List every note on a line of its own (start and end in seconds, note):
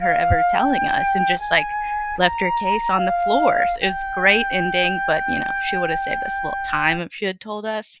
0.00 0.57 F5
0.57 1.37 G5
1.38 2.18 G#5
2.19 2.96 A#5
2.96 3.76 F5
3.80 6.99 G5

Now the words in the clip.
her ever telling us and just like left her case on the floor. So it was great ending, but you know, she would have saved us a little time if she had told us.